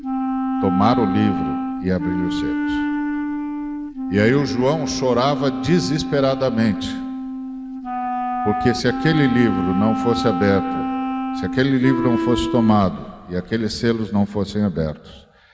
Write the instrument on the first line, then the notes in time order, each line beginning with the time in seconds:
clarinet
0.00 C4
1.95 D4
3.92 C4
7.82 B3
8.84 C4
11.80 E4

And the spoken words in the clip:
tomar o livro e abrir os selos. E aí o João chorava desesperadamente, porque se aquele livro não fosse aberto, se aquele livro não fosse tomado e aqueles selos não fossem abertos,